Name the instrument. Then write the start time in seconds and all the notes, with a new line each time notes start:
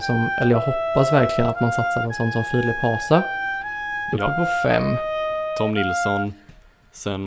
clarinet
0.00 G5
0.51 E5
1.54 F5
2.08 G#5
3.11 G5
3.62 G#5
4.18 F5
4.68 D#5
5.74 F5